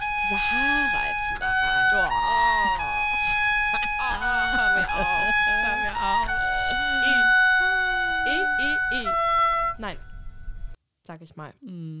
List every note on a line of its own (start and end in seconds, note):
0.00 1.40 G#5
1.40 2.09 F#5
2.09 2.78 A#5
2.78 4.18 G#5
4.21 4.87 F#5
4.87 5.92 G#5
5.94 6.27 A#5
6.27 9.04 F#5
9.04 9.74 E5